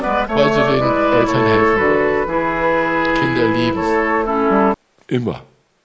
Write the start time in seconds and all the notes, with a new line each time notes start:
0.00 B3 B4 D5
0.06 G#3
0.27 A3 C#5
0.56 D5
0.78 G#3 E4 B4
1.27 A3 A4 C#5
1.76 D3 F#4 B4
2.26 E3 E4 G#4
3.75 A3 A4 C#5
4.25 C#4 E4 A4
4.49 G3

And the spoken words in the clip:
weil sie den Eltern helfen wollen. Kinder lieben. Immer.